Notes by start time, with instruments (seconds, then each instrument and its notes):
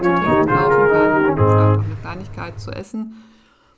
0.00 tuba F3, trombone C#4, horn F4, trumpet C#5
0.25 tuba D#3, trombone D#4, horn G4
0.46 tuba C#3, trombone F4, horn G#4, trumpet C5
0.69 trumpet A#4
0.89 tuba D#3, trombone D#4
1.12 horn G4
1.25 trombone C#4
1.34 tuba G#2, trombone C4, horn D#4, trumpet G#4